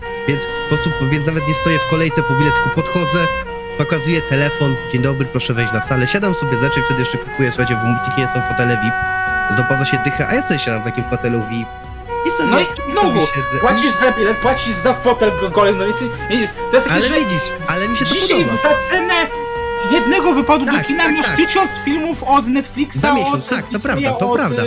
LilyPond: \new Staff \with { instrumentName = "oboe" } { \time 4/4 \tempo 4 = 87 ais'2 c''4 ais'4 | c''4 ais'2. | fis'8 gis'8 ais'4. gis'8 fis'4~ | fis'1~ |
fis'4. ais'4 cis''4.~ | cis''2 b'8 ais'4 gis'8 | ais'8 c''4 cis''4 c''4 a'8 | ais'2 gis'2 | }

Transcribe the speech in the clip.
więc po prostu, więc nawet nie stoję w kolejce po bilet, tylko podchodzę, pokazuję telefon, dzień dobry, proszę wejść na salę, siadam sobie zeczej, wtedy jeszcze kupuję, słuchajcie, w Multikinie są fotele VIP, dopaza się dycha, a ja sobie siadam w takim fotelu VIP i sobie, No i i znowu. Płacisz za bilet, płacisz za fotel go- golem, no więc widzisz, to jest I, takie, ale że widzisz, ale mi się to dzisiaj podoba. za cenę jednego wypadu do Tak, kina tak, masz tak. tysiąc filmów od Netflixa, Za miesiąc, od tak, to prawda, to od, prawda.